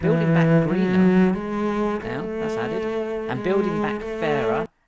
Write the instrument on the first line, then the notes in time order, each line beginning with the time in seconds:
cello
0.02 E3
0.69 F#3
1.34 G#3
2.01 A3
3.33 G#3
4.00 A3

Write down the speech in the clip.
building back greener. Now that's added, and building back fairer,